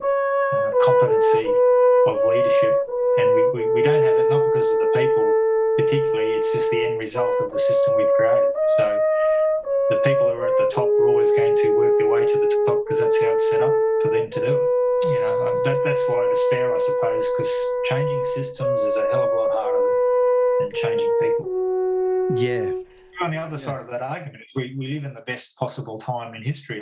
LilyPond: \new Staff \with { instrumentName = "horn" } { \time 4/4 \tempo 4 = 84 cis''4 b'8 a'8 b'4 cis''4 | b'4 a'2.~ | a'2 b'8 cis''4. | dis''4. cis''4 c''8 gis'4~ |
gis'2 a'2 | b'1~ | b'2 cis''4. b'8~ | b'4 ais'4 fis'2 | }